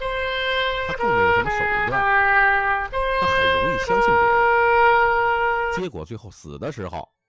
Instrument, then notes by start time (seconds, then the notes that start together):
oboe
0.00 C5
0.99 A#4
1.44 G#4
1.91 G4
2.92 C5
3.87 A#4